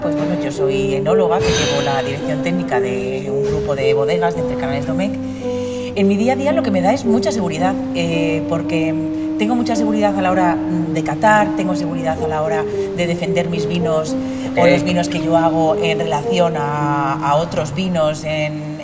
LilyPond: \new Staff \with { instrumentName = "tuba" } { \time 4/4 \tempo 4 = 111 d'4 g4 a4 b4 | c'4 g4 gis4 a4 | b4 c'4 b4 g4 | c'4 g4 c'4 d'4 |
dis'2 d'4 dis'4 | dis4 dis'8 d'8 c'8 ais8 gis8 g8 | f8 g8 gis8 ais8 c'4 d'4 | dis'4 gis4 ais4 dis4 | }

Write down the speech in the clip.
pues bueno, yo soy enóloga, que llevo la dirección técnica de un grupo de bodegas de Entre Canales Domecq. En mi día a día lo que me da es mucha seguridad, eh, porque tengo mucha seguridad a la hora mm, de catar, tengo seguridad a la hora de defender mis vinos o los vinos que yo hago en relación a, a otros vinos en,